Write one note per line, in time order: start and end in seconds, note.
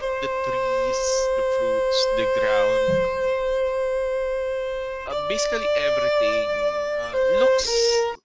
0.00 5.08 C5
5.10 7.12 D5
7.12 7.63 C5
7.65 8.15 A#4